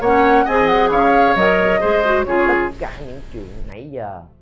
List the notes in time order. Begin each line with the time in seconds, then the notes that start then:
0.00 A#3 C#4 C#5 F#5
0.45 C4 G#4 D#5 G#5
0.66 F#5
0.90 C#4 C#5 F5
1.35 F#3 A#4 D#5
1.80 G#3 G#4 C5
2.04 F#4
2.23 C#3 F4 G#4 C#5